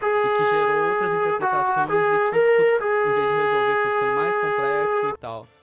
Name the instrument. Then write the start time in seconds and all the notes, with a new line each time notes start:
trombone
0.01 G#4
1.41 F#4
1.88 G#4
2.32 A#4
2.80 G#4